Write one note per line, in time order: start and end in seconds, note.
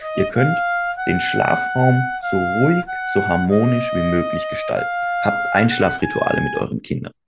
0.00 0.32 D#5
0.34 0.95 F5
0.95 2.21 F#5
2.21 2.84 F5
2.86 3.49 F#5
3.49 4.75 D#5
4.75 5.68 F5
5.68 5.99 F#5
6.00 6.63 G#5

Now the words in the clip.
Ihr könnt den Schlafraum so ruhig, so harmonisch wie möglich gestalten. Habt Einschlafrituale mit euren Kindern.